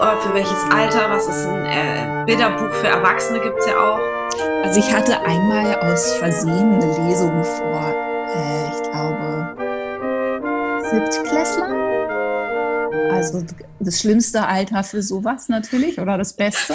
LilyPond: <<
  \new Staff \with { instrumentName = "trumpet" } { \time 4/4 \tempo 4 = 144 cis''4 d''4 e''4 fis''4~ | fis''4. d''2 e''8~ | e''8 f''4 d''4 g''4. | gis''8 ais''4 f''4 dis''4 f''8~ |
f''1~ | f''2. g''4 | dis''4 f''4 g''4 f''4 | dis''4 f''2 g''4 | }
  \new Staff \with { instrumentName = "horn" } { \time 4/4 a'1~ | a'2~ a'8 ais'4 c''8~ | c''4. ais'2 c''8~ | c''8 ais'8 c''8 d''4 dis''8 dis'8 ais'8~ |
ais'1~ | ais'2. d''4 | c''4 ais'2~ ais'8 gis'8 | g'4 c''4 ais'2 | }
  \new Staff \with { instrumentName = "trombone" } { \time 4/4 e'4 d'4. cis'8 d'4~ | d'4. f'4 g'4.~ | g'8 f'2 dis'4.~ | dis'2 ais'4 gis'8 d'8~ |
d'1~ | d'2. g'4~ | g'4 f'4 dis'4 d'4 | dis'2 d'4 ais4 | }
  \new Staff \with { instrumentName = "tuba" } { \time 4/4 a8 g8 fis8 d8 a4 d4~ | d4. d'4 ais4.~ | ais8 a4 ais4 dis'8 d'8 c'8~ | c'8 g8 gis8 ais4 b4 ais8~ |
ais1~ | ais2. b4 | c'4 d'4 dis'4 ais4 | c'8 ais8 gis4 ais4 dis4 | }
>>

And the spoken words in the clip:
Äh, für welches Alter? Was ist ein äh, Bilderbuch für Erwachsene? Gibt es ja auch. Also ich hatte einmal aus Versehen eine Lesung vor, äh, ich glaube, Siebtklässlern. Also das schlimmste Alter für sowas natürlich oder das Beste.